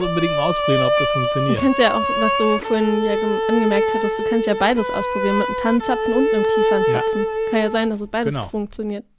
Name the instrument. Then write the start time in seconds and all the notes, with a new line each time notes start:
violin
0.00 D5
1.56 C#5
2.63 A4
4.76 B4
5.78 A4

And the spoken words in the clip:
unbedingt mal ausprobieren, ob das Du funktioniert. kannst ja auch, was du vorhin ja gem- angemerkt hattest, du kannst ja beides ausprobieren, mit einem Tannenzapfen und einem Kiefernzapfen. Kann ja sein, dass es beides Genau. funktioniert.